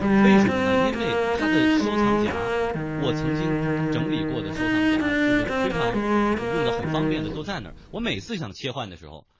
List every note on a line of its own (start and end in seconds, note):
0.00 0.45 G3
0.47 0.93 C4
0.94 1.38 A#3
1.38 1.80 D#4
1.80 2.25 G#3
2.31 2.74 A#3
2.74 4.55 D#3
4.55 5.00 D#4
5.00 5.45 D4
5.48 5.70 C4
5.70 5.93 A#3
5.93 6.37 G#3
6.37 6.82 A#3
6.83 7.29 D#3